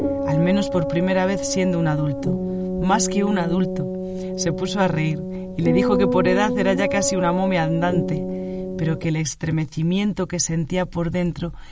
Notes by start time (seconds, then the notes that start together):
0.00 C#4
2.23 F#3
5.63 B3
6.74 C#4
7.89 F#3